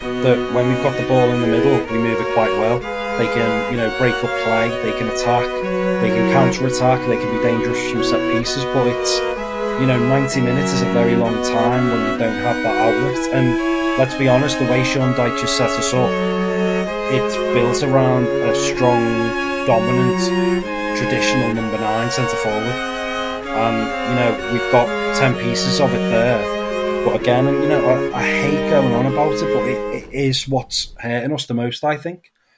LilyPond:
<<
  \new Staff \with { instrumentName = "violin" } { \time 4/4 \tempo 4 = 64 dis''2 cis''4 f''4 | fis''8 f''8 dis''4 cis''4 b'4~ | b'8 cis''8 dis''4 e''2 | dis''8 e''8 fis''4 gis''2 |
e''4 dis''2 cis''4 | gis''4 ais''4 gis''4 fis''4~ | fis''4 f''4 fis''8 f''8 dis''4~ | dis''4 cis''4 dis''4 c''4 | }
  \new Staff \with { instrumentName = "violin" } { \time 4/4 fis'4. gis'8 ais'4 b'4 | cis''4. b'4 ais'8 fis'4~ | fis'4 b'2 ais'4 | fis'4 b'4. cis''8 dis''4 |
cis''2 c''4 gis'4 | cis''2 c''4 cis''4 | dis''4 cis''2. | c''4 gis'4 ais'4 gis'4 | }
  \new Staff \with { instrumentName = "viola" } { \time 4/4 b8 cis'8 dis'8 e'8 fis'4 gis'4 | fis'2~ fis'8 e'8 dis'4~ | dis'8 e'8 fis'4 gis'4 cis'4 | b4. fis'8 e'4 dis'4 |
gis'4 a'4 gis'8 fis'8 f'4~ | f'4 fis'8 f'8 dis'4 ais'4 | gis'2 fis'8 gis'8 ais'4 | gis'8 fis'8 f'4 dis'2 | }
  \new Staff \with { instrumentName = "cello" } { \time 4/4 b,4 b4 ais4 gis4 | ais4 b4 fis4 b,4~ | b,4 b8 ais8 gis4 fis4 | b8 cis'8 dis'4 e'4 c'4 |
cis'4 fis4 gis4 cis4 | cis'4 fis4 gis4 ais4 | c'4 cis'8 c'8 ais8 gis8 fis4 | gis4 cis4 g4 gis4 | }
>>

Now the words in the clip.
That when we've got the ball in the middle, we move it quite well. They can, you know, break up play. They can attack. They can counter attack. They can be dangerous from set pieces. But it's you know, 90 minutes is a very long time when you don't have that outlet. And let's be honest, the way Sean Dyche has set us up, it's built around a strong, dominant, traditional number nine centre forward. And, you know, we've got 10 pieces of it there. But again, and you know, I, I hate going on about it, but it, it is what's hurting us the most, I think,